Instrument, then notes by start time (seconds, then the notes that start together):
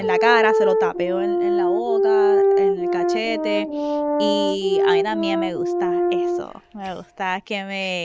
horn
0.00 A4
0.94 F4
1.85 G4
2.76 F4
3.23 D#4
3.67 D4
4.60 G4
5.06 E4
5.53 F4